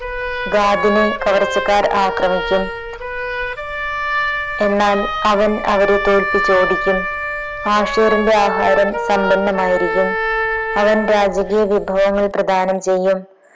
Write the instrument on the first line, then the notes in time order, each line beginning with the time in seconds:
oboe
0.00 B4
0.62 C#5
1.19 C5
1.79 A#4
2.99 B4
3.56 D5
4.78 D#5
5.34 D5
7.73 C#5
8.34 A4
8.92 A#4
9.53 A4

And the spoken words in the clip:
ഗാദിനെ കവർച്ചക്കാർ ആക്രമിക്കും. എന്നാൽ അവൻ അവരെ തോൽപ്പിച്ചോടിക്കും ആഷേറിന്റെ ആഹാരം സമ്പന്നമായിരിക്കും. അവൻ രാജകീയ വിഭവങ്ങൾ പ്രദാനം ചെയ്യും.